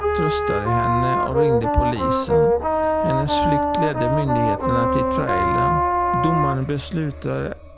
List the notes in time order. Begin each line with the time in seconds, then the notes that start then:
0.00 G#4
0.64 F4
1.31 A#3
1.62 D4
1.97 C4
2.27 A#3
2.63 D#4
3.26 D4
3.93 D#4
4.26 D4
4.60 C4
5.26 F4